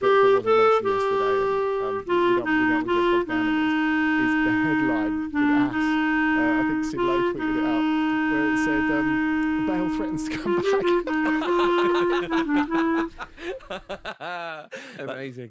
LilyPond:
\new Staff \with { instrumentName = "clarinet" } { \time 4/4 \tempo 4 = 147 g'4 a'4 g'2~ | g'4 f'4 dis'4 f'4 | dis'1~ | dis'4 d'4 dis'2~ |
dis'4 f'4 dis'2~ | dis'1~ | dis'4. f'8 g'8 f'8 dis'4 | f'2 e'8 d'8 e'4 | }